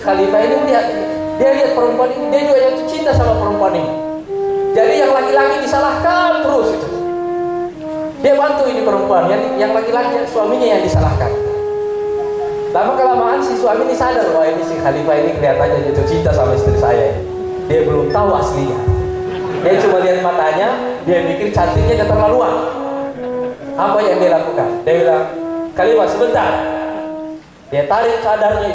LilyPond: \new Staff \with { instrumentName = "horn" } { \time 4/4 \tempo 4 = 70 d'4 dis'4. d'8 dis'4~ | dis'4 g'4 gis'8 dis'4. | f'4 dis'8 cis'8 c'4. cis'8 | dis'4 gis'2 fis'4 |
e'2 b'8 a'8 gis'4 | fis'1 | b8 cis'8 dis'4. cis'8 b8 cis'8 | dis'8 f'8 fis'8 e'8 dis'2 | }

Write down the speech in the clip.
khalifah ini melihat dia lihat perempuan ini, dia juga jatuh cinta sama perempuan ini. Jadi yang laki-laki disalahkan terus itu. Dia bantu ini perempuan, yang yang laki-laki suaminya yang disalahkan. Lama kelamaan si suami ini sadar, wah ini si khalifah ini kelihatannya jatuh cinta sama istri saya. Dia belum tahu aslinya. Dia cuma lihat matanya, dia pikir cantiknya keterlaluan. Apa yang dia lakukan? Dia bilang, khalifah sebentar. Dia tarik sadarnya